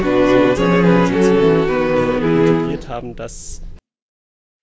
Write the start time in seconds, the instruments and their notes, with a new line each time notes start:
0.00 cello B2, viola D4, violin F#4 B4
0.55 cello F3, viola C#4, violin G#4 C#5
0.84 violin B4
1.08 cello F#3, violin F#4 A4
1.40 cello E3
1.66 cello D#3, viola B3, violin B4
2.20 cello E3, violin E4 G#4